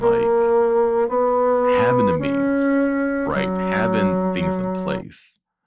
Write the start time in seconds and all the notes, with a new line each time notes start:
0.00 A#3
1.08 B3
2.18 C#4
3.34 F#3